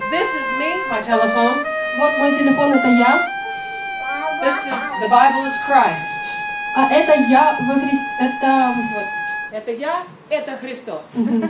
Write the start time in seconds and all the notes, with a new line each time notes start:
0.00 C5
1.10 D5
1.64 D#5
2.73 F5
3.26 G5
4.92 A#5
5.43 G#5